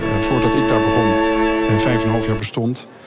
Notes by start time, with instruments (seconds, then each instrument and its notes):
0.00 cello A3, viola E4, violin C#5 A5